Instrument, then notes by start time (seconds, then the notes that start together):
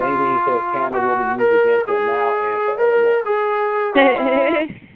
trombone
0.00 F4
0.93 F#4
1.38 A#4
1.87 G#4
2.77 A#4
3.25 G#4
3.93 F#4
4.16 E4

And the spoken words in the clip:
anything he says can and will be used against him now and forevermore.